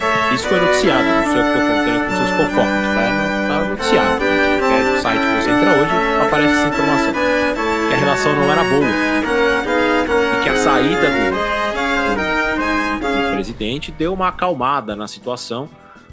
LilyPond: <<
  \new Staff \with { instrumentName = "violin" } { \time 4/4 \tempo 4 = 143 e''4 d''4 e''4 fis''4~ | fis''4 a''4 g''2~ | g''4 fis''4 g''4 a''4 | g''4 fis''4 e''4 fis''4 |
a''4 gis''4 a''2 | ais''4 gis''4 fis''4 f''4 | fis''2 f''4 dis''4 | f''4 g''4 gis''4 f''4 | }
  \new Staff \with { instrumentName = "trumpet" } { \time 4/4 cis''4 b'4 a'2~ | a'2 b'2~ | b'4 a'4 g'2 | a'1~ |
a'4 b'4 cis''2~ | cis''4 b'4 ais'4 gis'4 | ais'4 gis'4. ais'8 c''4 | cis''8 c''8 ais'4 c''4 gis'4 | }
  \new Staff \with { instrumentName = "cello" } { \time 4/4 a'4 fis'4 e'4 d'4~ | d'1~ | d'4 c'4 d'4 c'8 d'8 | e'4 d'4 cis'4 d'4 |
e'4 d'4 e'4 fis'4~ | fis'4 dis'4 cis'4 dis'4 | cis'4 dis'4 f'8 fis'8 gis'4~ | gis'4 dis'2 cis'4 | }
  \new Staff \with { instrumentName = "bassoon" } { \time 4/4 a4 b4 cis'4 d'4~ | d'4 fis4 g2~ | g4 a4 b4 c'4 | cis'4 d'4 a4 d'4 |
cis'4 b4 a4 fis8 gis8 | fis4 gis4 ais4 b4 | ais4 c'4 cis'4 gis4 | cis'4 dis'4 gis4 cis4 | }
>>